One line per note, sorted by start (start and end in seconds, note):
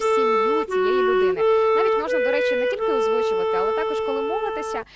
0.00 0.67 A4
0.67 1.34 F#4
1.34 2.03 A4
2.06 2.75 B4
2.77 4.83 A4